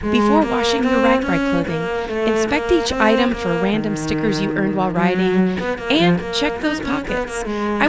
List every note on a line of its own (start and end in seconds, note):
0.02 0.43 G#3
0.43 0.83 A#3
0.83 1.22 C4
1.22 1.63 C#4
1.67 2.08 A#3
2.08 2.49 A3
2.49 2.89 A#3
2.89 3.30 C4
3.32 3.72 A#3
3.72 4.94 D#3
4.94 5.57 F#3
5.59 5.78 B3
5.78 5.98 A#3
5.99 6.19 F3
6.19 6.60 A#3
6.61 6.82 D#4
6.83 7.04 C#4
7.08 7.28 B3
7.28 7.45 A#3
7.45 7.86 G#3